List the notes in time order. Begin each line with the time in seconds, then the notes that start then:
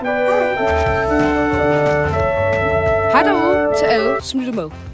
0.00 B3 B4 D5 G5
0.56 C#4 A4 E5
1.08 D4 F#5
1.35 D5
1.48 C#5
1.58 D3 D5
2.10 A3 C#5 E5
2.62 C#4 E5
3.15 D4 F#5
3.39 D5
3.69 A3 E5
3.94 G4 C#5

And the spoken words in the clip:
Hej! Hej derude til alle, som lytter med.